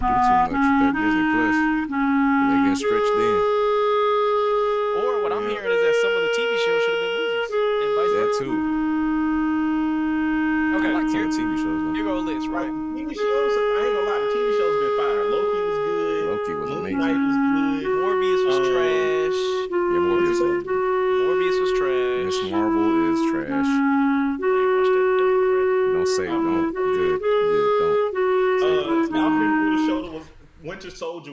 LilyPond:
\new Staff \with { instrumentName = "clarinet" } { \time 4/4 \tempo 4 = 64 b8 cis'8 dis'4 cis'4 gis'4~ | gis'2 ais'2 | gis'4 dis'2.~ | dis'2 gis'2~ |
gis'2 cis'4 fis'4~ | fis'4 f'4 fis'2 | e'4 cis'4 fis'2 | e'8 fis'8 gis'4 fis'8. e'16 dis'4 | }